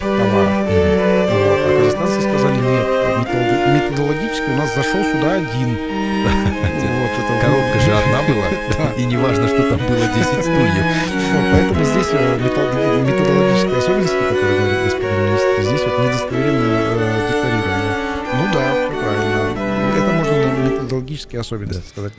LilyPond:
<<
  \new Staff \with { instrumentName = "violin" } { \time 4/4 \tempo 4 = 92 d''1 | dis''4 f''4 g''2~ | g''4 ais''4 gis''2~ | gis''2 e''4 fis''4 |
gis''4 fis''4 e''4 dis''4 | cis''4 dis''8 e''8 fis''4 cis''4 | d''4 e''4 fis''2 | g''4 fis''4 e''2 | }
  \new Staff \with { instrumentName = "violin" } { \time 4/4 b'4 a'8 b'8 c''4 b'4 | c''4 ais'2.~ | ais'2 c''2~ | c''2 gis'4 b'4~ |
b'4 ais'4 gis'4 fis'8 gis'8 | ais'4 b'2 ais'4 | b'4 a'2. | b'4 fis'4 b'4 a'8 g'8 | }
  \new Staff \with { instrumentName = "viola" } { \time 4/4 g'4 a'4 g'8 fis'8 g'4~ | g'4 f'4 dis'2~ | dis'1~ | dis'2 cis'4 dis'4 |
e'8 dis'8 cis'4 b8 cis'8 dis'8 e'8 | fis'1~ | fis'4 e'4 d'2~ | d'2. cis'4 | }
  \new Staff \with { instrumentName = "cello" } { \time 4/4 g4 fis4 d4 g4 | c'4 d'4 dis'2~ | dis'4 g4 gis2~ | gis2 cis'4 b4 |
e4 fis4 gis8 ais8 b4 | fis4 b8 cis'8 d'8 e'8 fis'4 | b4 cis'4 d'4 cis'4 | b4 a4 g4 a4 | }
>>